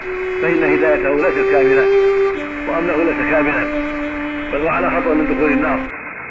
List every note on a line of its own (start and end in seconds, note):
0.02 1.18 F#4
1.18 2.35 G4
2.35 4.70 D4
4.71 5.88 C4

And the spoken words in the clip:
فإن هدايته ليست كاملة وأمنه ليس كاملا بل هو على خطر من دخول النار